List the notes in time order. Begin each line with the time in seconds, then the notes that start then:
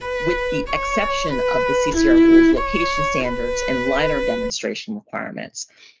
0.00 B4
0.66 C#5
1.29 B4
1.93 E4
2.56 C#5
3.24 B4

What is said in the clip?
with the exception of the CCR rules, location standards, and liner demonstration requirements,